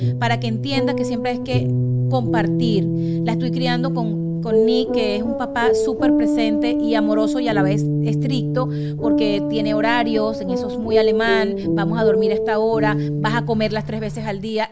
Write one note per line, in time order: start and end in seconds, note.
0.00 0.73 B2
0.73 1.48 B3
1.52 2.23 B2
2.23 4.48 E3
4.48 4.86 A3
4.87 5.24 B3
5.24 5.60 C#4
5.60 5.98 A3
5.99 7.48 D4
7.48 8.98 D3
9.01 10.12 D4
10.12 10.47 C#4
10.47 10.84 B3
10.87 11.25 A3
11.25 11.63 G3
11.63 11.97 E3
11.97 12.72 A3
12.72 13.47 D3